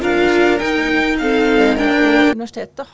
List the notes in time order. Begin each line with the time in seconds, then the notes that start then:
0.00 D4 F4 A#4 F5
0.58 D#4 G5
1.18 C4 A4 F5
1.75 D4 A#4 G5